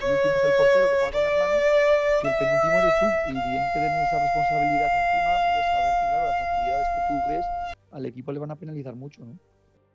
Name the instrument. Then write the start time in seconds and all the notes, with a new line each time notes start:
violin
0.00 C#5
1.13 D5
2.24 E5
3.34 F5